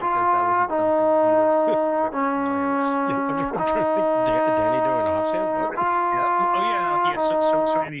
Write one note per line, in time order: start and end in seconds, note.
0.00 0.69 F4
0.69 2.11 D#4
2.11 3.54 C#4
3.58 5.73 D#4
5.76 7.15 F4
7.15 7.86 D#4